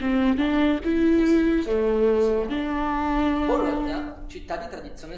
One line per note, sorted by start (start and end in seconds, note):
0.00 0.37 C4
0.37 0.79 D4
0.84 1.66 E4
1.66 2.49 A3
2.49 4.16 D4